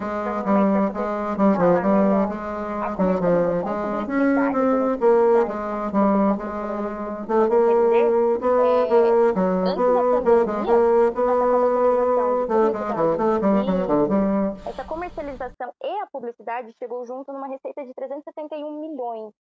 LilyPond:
\new Staff \with { instrumentName = "bassoon" } { \time 4/4 \tempo 4 = 132 gis4 g4 gis4 g8 f8 | g4 gis4. fis8 f4 | gis4 cis'4 c'4 ais4 | gis4 g4 gis2 |
a8 ais2 b4 ais8~ | ais8 fis4 b4 ais8 gis8 ais8~ | ais8 b2. a8 | gis8 e8 a8 g8 fis8 d8 g4 | }